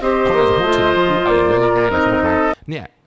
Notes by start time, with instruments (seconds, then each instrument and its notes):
0.00 bassoon C4, clarinet G4, oboe C5, flute D#5
0.32 bassoon A#3
0.61 bassoon A3, clarinet F4
0.94 bassoon F3
1.25 bassoon A#3, flute D5
1.61 oboe A#4
1.88 bassoon C4, clarinet D#4, flute D#5
2.22 oboe A4